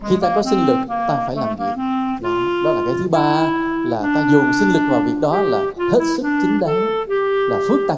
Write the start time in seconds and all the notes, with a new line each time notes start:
0.01 G#3
0.21 A#3
0.43 C4
0.87 A#3
1.33 A3
1.57 A#3
1.75 C4
2.21 F4
3.11 E4
3.98 D4
5.29 G4
5.76 F4
5.96 E4
6.19 D4
6.63 A4
7.07 G4